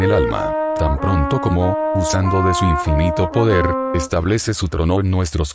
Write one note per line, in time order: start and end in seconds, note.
0.00 0.32 A#4
0.34 0.97 D#4
0.97 1.59 C#4
1.59 2.22 D#4
2.24 2.86 F4
2.86 3.31 D#4
3.31 3.46 C#4
3.46 4.09 C4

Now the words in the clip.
el alma, tan pronto como, usando de su infinito poder, establece su trono en nuestros